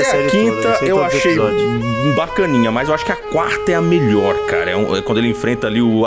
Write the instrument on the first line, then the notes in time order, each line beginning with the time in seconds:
violin
0.00 C5
0.45 C#5
0.93 C5
1.35 G#4
1.80 C#5
2.28 B4
2.76 A#4
3.21 G#4